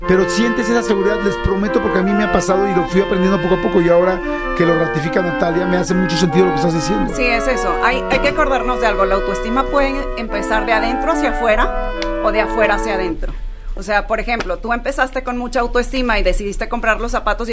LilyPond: <<
  \new Staff \with { instrumentName = "flute" } { \time 4/4 \tempo 4 = 146 c''2 d''2 | c''4 f''4 g''4 a''4~ | a''2.~ a''16 g''8.~ | g''2~ g''16 gis''4 g''8.~ |
g''16 gis''4 e''4 fis''4 e''8.~ | e''16 dis''2.~ dis''8.~ | dis''4 e''8 fis''8 g''4 fis''4 | e''4 d''4 cis''2 | }
  \new Staff \with { instrumentName = "oboe" } { \time 4/4 a'2 ais'2 | g'4 a'4 c''2~ | c''2~ c''16 d''4.~ d''16~ | d''16 c''4 ais'4 gis'4 cis''8.~ |
cis''16 dis''4 cis''2 ais'8.~ | ais'16 b'2.~ b'8.~ | b'4 a'4 ais'8 a'4. | b'2 a'2 | }
  \new Staff \with { instrumentName = "clarinet" } { \time 4/4 f'1 | e'4 f'4. e'8 f'4~ | f'1~ | f'16 dis'8 d'8 e'4 dis'4 cis'8.~ |
cis'16 dis'4 gis'4 fis'4.~ fis'16~ | fis'1~ | fis'4 e'2 d'4 | b4 e'2. | }
  \new Staff \with { instrumentName = "bassoon" } { \time 4/4 f2 ais2 | c'8 ais8 a8 f8 c'4 f4~ | f4~ f16 f'8 e'8 d'8 c'8 ais8.~ | ais16 c'4 cis'4 c'4 ais8.~ |
ais16 c'4 cis'4 ais4 fis8.~ | fis16 b2.~ b8.~ | b4 c'4 cis'4 d'4 | gis2 a2 | }
>>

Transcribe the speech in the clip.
Pero sientes esa seguridad, les prometo, porque a mí me ha pasado y lo fui aprendiendo poco a poco y ahora que lo ratifica Natalia, me hace mucho sentido lo que estás diciendo. Sí, es eso. Hay, hay que acordarnos de algo. La autoestima puede empezar de adentro hacia afuera o de afuera hacia adentro. O sea, por ejemplo, tú empezaste con mucha autoestima y decidiste comprar los zapatos y